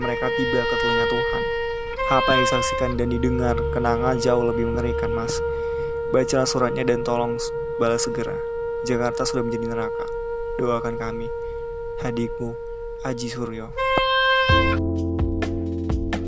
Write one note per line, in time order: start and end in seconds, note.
0.00 1.97 A#4
1.97 2.94 C5
2.94 13.76 A#4
13.76 14.75 C5